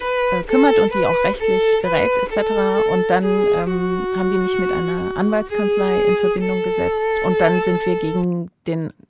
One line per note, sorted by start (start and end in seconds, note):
0.00 0.44 B4
0.48 0.90 A4
0.90 1.36 B4
1.39 1.83 A4
1.83 2.29 B4
2.30 3.21 A4
3.21 3.66 G#4
3.66 5.49 F#4
5.49 6.40 G#4
6.40 8.23 A4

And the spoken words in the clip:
äh, kümmert und die auch rechtlich berät etc. Und dann ähm, haben die mich mit einer Anwaltskanzlei in Verbindung gesetzt und dann sind wir gegen den